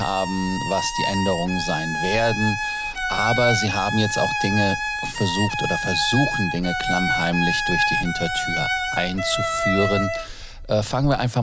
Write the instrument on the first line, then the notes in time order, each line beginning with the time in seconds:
violin
0.00 A#5
1.48 G#5
2.94 F#5
3.67 G#5
5.14 A#5
5.49 G#5
6.63 F#5
7.32 G#5
8.05 F#5
9.17 E5